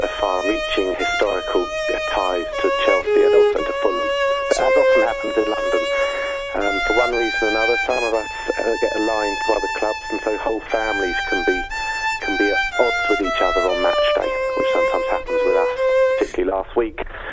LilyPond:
\new Staff \with { instrumentName = "violin" } { \time 4/4 \tempo 4 = 118 dis''2 f''8 dis''4.~ | dis''4 cis''4 gis'4 cis''4~ | cis''4 c''4 cis''2~ | cis''4 f''4 g''4. gis''8 |
a''1~ | a''4 g''2 a''4 | g''4 f''4 e''4 d''4 | c''2 b'4 c''4 | }